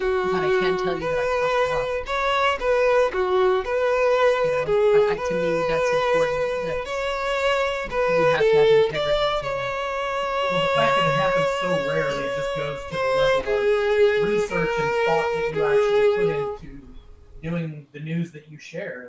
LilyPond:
\new Staff \with { instrumentName = "violin" } { \time 4/4 \tempo 4 = 116 fis'2 b'2 | cis''4 b'4 fis'4 b'4~ | b'4 gis'4 b'2~ | b'4~ b'16 cis''2 b'8.~ |
b'16 a'4 d''4 cis''4.~ cis''16~ | cis''1~ | cis''4 c''4 gis'2 | ais'2 gis'2 | }